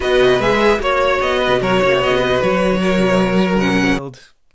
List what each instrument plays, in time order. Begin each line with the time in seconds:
0.00 cello B3, viola F#4, violin B4 D#5
0.39 cello G#3, viola G#4, violin E5
0.79 cello A#3, viola F#4, violin C#5
1.21 cello B3, violin D#5
1.39 violin B4
1.61 cello F#3, violin A#4 C#5
1.80 cello A#3, violin C#5
1.97 cello B3, violin D#5
2.17 violin B4
2.41 cello F#3, violin C#5
2.80 violin A#4
3.59 viola C#4, violin F#5